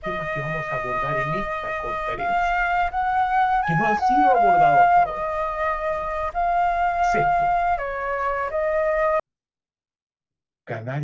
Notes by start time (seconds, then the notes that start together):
0.02 D#5
2.18 F5
2.90 F#5
3.62 G#5
3.99 F#5
4.33 F5
5.05 D#5
6.33 F5
7.77 C#5
8.50 D#5